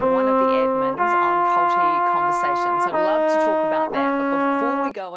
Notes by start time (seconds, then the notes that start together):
0.00 C4
0.97 F4
2.92 D#4
3.93 C#4